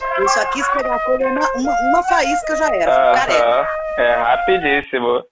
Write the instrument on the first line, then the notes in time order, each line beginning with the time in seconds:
flute
0.00 C5
0.58 C#5
0.80 D#5
1.22 C5
1.63 F5
2.02 F#5
2.22 F5
2.42 D#5
2.84 F5
3.23 D#5
4.24 F5
4.59 F#5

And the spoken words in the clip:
Isso aqui, se pegar fogo, é uma, uma, uma faísca já era, uhum. careca. É rapidíssimo.